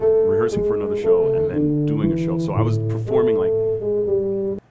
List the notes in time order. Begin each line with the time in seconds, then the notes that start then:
0.00 A3
0.50 G#3
1.03 A3
1.53 D3
2.00 E3
2.54 A2
3.06 A3
3.80 G#3
4.06 G3